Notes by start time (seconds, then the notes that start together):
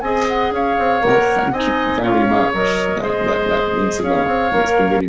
0.00 C4 G#4 D#5 G#5
0.27 F#5
0.51 C#4 C#5 F5
0.78 C4
1.01 A#3 A#4 F#5
1.51 C4 D#4 D#5 G#5
2.01 C#4 F4 C#5 F5
2.29 G#4
2.53 F#3 A#4 D#5
2.99 G#3 G#4 C5
4.02 C#4 C#5 F5
4.26 C4
4.51 A#3 A#4